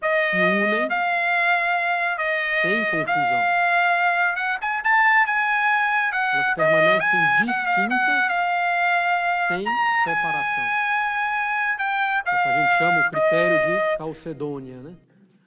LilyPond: \new Staff \with { instrumentName = "trumpet" } { \time 4/4 \tempo 4 = 137 dis''2 f''2~ | f''4 dis''2 f''4~ | f''2 fis''8 gis''8 a''4 | gis''2 fis''4 dis''4 |
gis''4 fis''8 f''8 fis''4 f''4~ | f''2 ais''4 gis''4~ | gis''2. g''4 | f''2 dis''2 | }